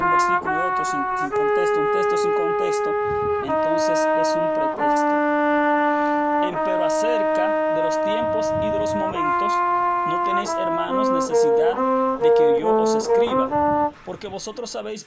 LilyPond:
\new Staff \with { instrumentName = "trombone" } { \time 4/4 \tempo 4 = 138 f'4 fis'2 gis'4~ | gis'1 | dis'2. d'4~ | d'2. dis'4~ |
dis'1~ | dis'4 f'2. | e'4 c'4 ais4 c'4 | ais4 a4 ais8 c'8 d'4 | }